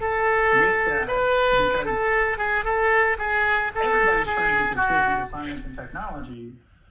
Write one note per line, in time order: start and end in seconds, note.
0.00 1.06 A4
1.07 1.85 B4
1.85 2.37 A4
2.37 2.64 G#4
2.64 3.17 A4
3.18 3.71 G#4
3.75 4.26 A4
4.26 4.76 G#4
4.76 5.29 F#4